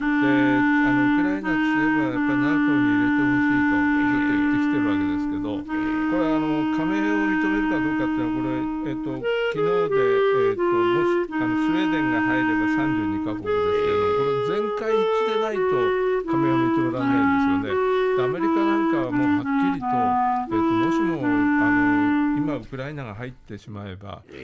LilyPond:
\new Staff \with { instrumentName = "clarinet" } { \time 4/4 \tempo 4 = 85 d'2 dis'4 d'4~ | d'1 | dis'1~ | dis'4 ais'8 gis'8 g'4 f'4 |
dis'2. gis'4~ | gis'4 a'4 fis'4 e'4 | cis'4 fis'4 e'4 d'8 cis'8 | b4 e'4 d'2 | }